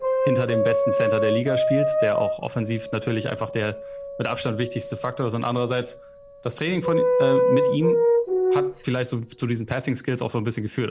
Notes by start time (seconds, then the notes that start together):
0.00 C5
0.47 C#5
1.45 D#5
2.40 C#5
6.82 B4
7.80 A#4
8.27 F#4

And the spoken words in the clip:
hinter dem besten Center der Liga spielst, der auch offensiv natürlich einfach der mit Abstand wichtigste Faktor ist. Und andererseits das Training von, äh, mit ihm hat vielleicht so zu diesen Passing-Skills auch so ein bisschen geführt.